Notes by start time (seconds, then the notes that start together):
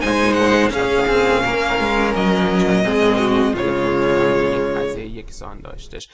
0.00 G#3 D#4 C5 G#5
0.33 F#5
0.69 C#4 G#4 F5
1.07 C4
1.43 A#3 A#4
1.79 G#3
2.14 F#3 D#5
2.83 G#3 C4 G#4
3.18 F#4
3.52 C#3 G#3 F4 C#5